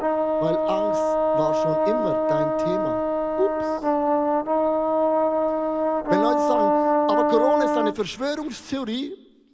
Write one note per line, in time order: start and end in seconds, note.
0.00 3.81 D#4
3.81 4.45 D4
4.45 6.04 D#4
6.04 7.96 D4